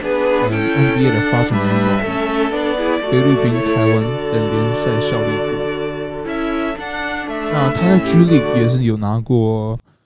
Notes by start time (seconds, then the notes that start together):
0.00 B3 D4 G#4 B4
0.48 C#4 E4 A4 G5
1.00 D4 F#5
1.49 G3 B4 E5
2.01 A3 C#4 A4
2.50 B3 D4 D5
2.77 E4 G#4
3.01 A3 F#4 A4
3.50 E4 C#5
3.99 D3 F#4 D5
6.24 C#4 E4 E5
6.76 D4 F#5
7.27 A3 E5
7.49 B4
7.75 A2 C#4 A4
8.03 G4
8.26 D3 A3 F#4 D5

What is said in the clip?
嗯，NBA 的发展联盟、菲律宾、台湾等联赛效力过。那他在 G League 也是有拿过，